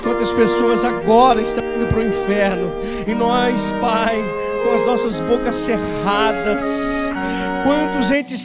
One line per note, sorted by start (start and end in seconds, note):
0.00 3.05 A#3
0.00 1.04 A#3
0.00 1.01 F4
0.00 1.02 D5
1.01 3.07 D#3
1.01 3.04 G4
1.01 6.11 D#5
3.06 4.08 G3
3.06 4.08 D#4
3.06 4.07 A#4
4.07 4.58 G#3
4.07 5.11 G#4
4.07 5.08 C5
4.58 5.09 A#3
5.10 5.60 C4
5.10 6.11 D#4
5.10 7.13 G#4
5.60 6.10 G#3
6.10 7.12 C#4
6.10 8.14 C#4
6.10 6.61 F5
6.61 7.12 D#5
7.13 8.14 F#3
7.13 8.14 A#4
7.13 8.14 F#5